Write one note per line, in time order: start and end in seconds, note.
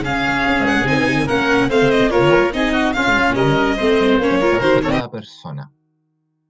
0.00 0.42 C#3
0.00 0.85 C#4
0.00 1.25 G#4
0.00 0.65 F5
0.47 0.85 C#4
0.65 0.86 F#5
0.85 1.27 C4
0.85 1.27 D#4
0.85 1.28 G#5
1.25 1.69 A#3
1.25 1.70 C#4
1.25 1.67 A#4
1.25 1.69 F#5
1.69 2.11 A3
1.69 2.10 C4
1.69 2.10 C5
1.69 1.90 F5
1.90 2.10 D#5
2.10 2.53 A#3
2.10 2.51 F4
2.10 2.52 A#4
2.10 2.52 C#5
2.53 2.95 C4
2.53 2.94 D#4
2.53 2.72 G#4
2.53 2.92 D#5
2.72 2.93 F#4
2.92 3.78 C#4
2.92 3.34 C#4
2.92 3.35 F4
2.92 3.34 F5
3.34 3.76 G3
3.34 3.76 A#4
3.34 4.18 D#5
3.76 4.18 A3
3.76 4.20 C4
3.76 4.38 C5
4.18 4.59 A#3
4.18 4.41 C#4
4.18 4.60 C#5
4.40 4.59 F4
4.40 4.82 A#4
4.59 5.01 D#3
4.59 4.80 F#4
4.59 4.81 C5
4.82 5.01 C4
4.82 4.89 A4
4.82 4.91 C#5
4.89 5.00 G4
4.89 5.01 D#5